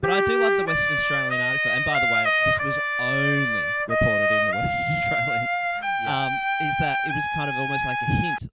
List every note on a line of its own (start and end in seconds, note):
0.02 0.67 G4
0.67 1.30 D5
1.30 1.94 D#5
1.94 2.25 F5
2.25 2.57 D#5
2.58 3.87 D5
3.89 4.52 D#5
4.52 5.81 F5
5.82 7.09 G5
7.09 8.38 G#5